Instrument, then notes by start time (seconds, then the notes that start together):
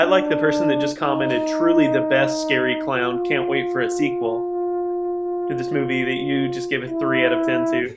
horn
0.00 D4
0.97 D#4
2.92 F4
6.85 E4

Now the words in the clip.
I like the person that just commented truly the best scary clown can't wait for a sequel to this movie that you just gave a three out of ten to